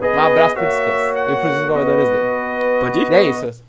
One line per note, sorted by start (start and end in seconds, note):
0.00 0.57 B3
0.00 0.55 G#4
0.00 0.55 B4
0.00 0.55 D#5
0.55 1.72 A#3
0.55 3.43 F#4
0.55 1.70 C#5
0.55 1.13 E5
1.15 1.72 F#5
1.74 3.46 B3
1.74 3.46 B4
1.74 3.46 D#5